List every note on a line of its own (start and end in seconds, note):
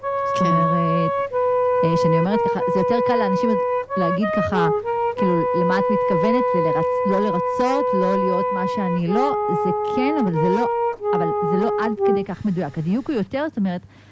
0.00 1.29 C#5
1.30 2.27 B4
2.27 2.56 A#4
2.56 3.85 B4
3.87 4.19 C#5
4.20 4.49 D#5
4.49 4.82 G#4
4.82 5.14 A#4
5.15 9.02 B4
9.05 10.30 G#4
10.30 10.95 A#4
10.98 11.94 G#4
11.94 12.26 G4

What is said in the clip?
זאת כן. אומרת, אה, שאני אומרת ככה, זה יותר קל לאנשים להגיד ככה, כאילו, למה את מתכוונת? זה לרצ... לא לרצות, לא להיות מה שאני לא, זה כן, אבל זה לא, אבל זה לא עד כדי כך מדויק. הדיוק הוא יותר, זאת אומרת,